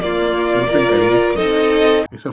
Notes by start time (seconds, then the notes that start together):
0.00 A#3 F4 D5
0.67 F4 A#4
1.35 C4 D#4 A4 D#5